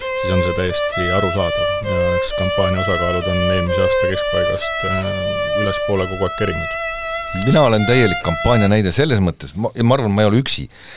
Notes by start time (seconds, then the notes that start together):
0.00 C5
0.68 D5
0.91 E5
1.37 D5
1.83 C5
2.29 D5
2.75 E5
3.21 D5
3.66 C5
4.11 D5
4.61 E5
5.02 D5
5.95 E5
7.77 F5
8.23 E5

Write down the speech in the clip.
siis on see täiesti arusaadav. Ja eks kampaania osakaalud on eelmise aasta keskpaigast äh, ülespoole kogu aeg kerinud mina olen täielik kampaania näide selles mõttes, ma, ma arvan, ma ei ole üksi.